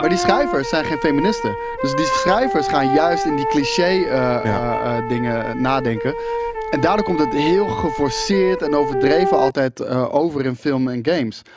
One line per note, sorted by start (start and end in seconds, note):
0.00 0.58 F4
0.61 1.77 A#4
1.77 2.37 C5
2.40 3.28 G4
3.28 3.58 A4
3.59 3.85 A#4
3.85 5.93 A4
5.94 6.53 A#4
6.53 8.30 A4
8.30 8.60 B4
8.61 8.91 A4
8.91 9.50 G4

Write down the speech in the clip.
Maar die schrijvers zijn geen feministen. Dus die schrijvers gaan juist in die cliché eh, Ja. eh, eh, dingen nadenken. En daardoor komt het heel geforceerd en overdreven altijd eh, over in film en games.